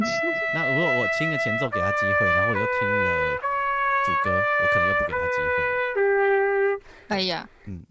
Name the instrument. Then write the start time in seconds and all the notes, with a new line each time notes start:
trumpet
0.00 E5
1.71 D5
2.54 B4
3.42 C#5
4.24 D5
5.11 B4
5.95 G4